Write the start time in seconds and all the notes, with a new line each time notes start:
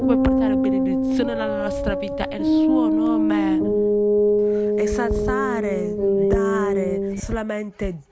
0.00 C4
1.18 C#4
2.38 D#4
3.59 G#3
5.97 G3